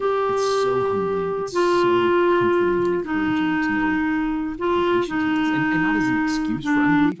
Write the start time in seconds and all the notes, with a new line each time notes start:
0.00 G4
1.52 F4
3.03 D#4
4.58 F4
5.07 D#4
6.62 D4